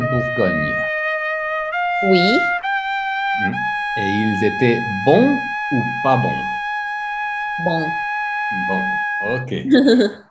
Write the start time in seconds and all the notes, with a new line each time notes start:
0.00 D#5
1.71 F5
2.62 G5
3.51 G#5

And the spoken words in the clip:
Bourgogne? Oui, Hmm. Et ils étaient bons ou pas bons? bon. Bon, ok.